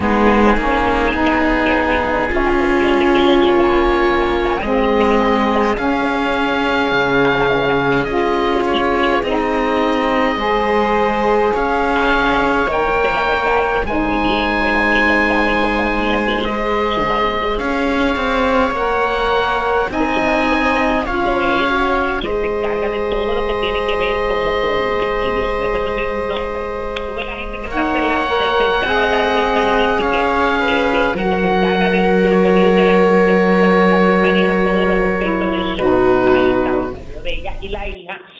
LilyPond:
<<
  \new Staff \with { instrumentName = "oboe" } { \time 4/4 \tempo 4 = 52 gis'2. cis''4 | dis''4 f''2 dis''8 cis''8 | dis''2 f''4 g''4 | gis''2~ gis''16 dis''4 f''8.~ |
f''16 fis''4 gis''4 f''4 dis''8.~ | dis''1 | fis''2 f''4 fis''4 | cis''2. b'4 | }
  \new Staff \with { instrumentName = "viola" } { \time 4/4 dis'2 f'2 | gis'1~ | gis'4 c''4 cis''2 | c''2.~ c''16 cis''8.~ |
cis''4~ cis''16 dis''4 cis''4 c''8.~ | c''1 | cis''4 dis''4 cis''8 b'8 ais'4~ | ais'2. fis'4 | }
  \new Staff \with { instrumentName = "saxophone" } { \time 4/4 b8 cis'8 dis'4 cis'2 | c'4 cis'2 f'4 | dis'4 gis'2 ais'4 | dis'2~ dis'16 gis'4.~ gis'16~ |
gis'16 ais'4 dis'4 f'8 fis'8 gis'8.~ | gis'1 | dis'8 ais'8 gis'2 fis'4~ | fis'2~ fis'8 e'8 dis'4 | }
  \new Staff \with { instrumentName = "cello" } { \time 4/4 gis8 ais8 b4 cis'4 ais4 | gis4 cis'4 cis4 cis'4 | c'4 gis4 cis'4 ais4 | gis2.~ gis16 cis'8 c'16~ |
c'16 ais4 c'4 cis'4 gis8.~ | gis1 | ais4 c'4 cis'4 fis4~ | fis2. b,4 | }
>>